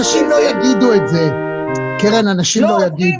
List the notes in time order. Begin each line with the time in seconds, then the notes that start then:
0.00 A#3 D4 F4 A#4
0.55 G3 G4
1.12 D#3 D#4
1.66 C3 C5
1.97 A4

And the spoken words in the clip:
אנשים לא יגידו את זה. קרן, אנשים לא, לא אומרים, יגידו.